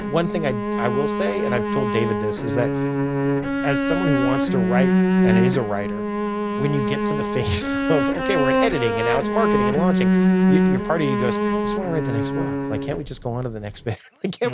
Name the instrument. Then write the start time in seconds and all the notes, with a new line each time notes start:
cello
0.00 G#3
2.38 C#3
3.43 C#4
4.47 F#3
5.55 G#3
7.61 C#4
8.17 C4
8.71 A#3
9.21 G#3
9.75 F#3
10.78 G#3
11.84 C#3